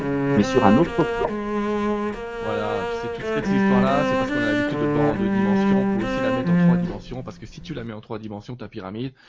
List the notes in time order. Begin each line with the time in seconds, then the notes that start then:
0.00 C#3
0.41 C4
0.85 A#3
1.28 G#3
2.13 A#3
3.21 A3
3.44 G3
3.87 C4
4.28 D4
4.71 D3
5.14 G3
6.02 C4
6.43 F3